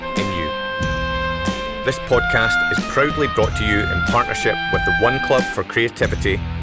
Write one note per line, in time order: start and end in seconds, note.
0.01 2.10 C5
2.11 2.81 F5
2.81 3.51 D#5
3.51 4.17 F5
4.17 5.56 G5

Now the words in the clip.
in you. This podcast is proudly brought to you in partnership with the One Club for Creativity